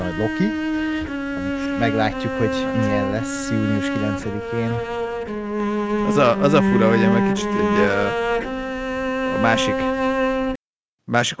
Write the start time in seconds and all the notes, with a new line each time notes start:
0.00 D#4
1.07 C#4
2.11 C4
3.16 C#4
4.22 A#3
5.26 G#3
6.31 G3
7.36 G#3
7.88 A#3
8.44 C4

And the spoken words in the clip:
a Loki, amit meglátjuk, hogy hát. milyen lesz június 9-én. Az a, az a fura, hogy meg kicsit egy a másik másik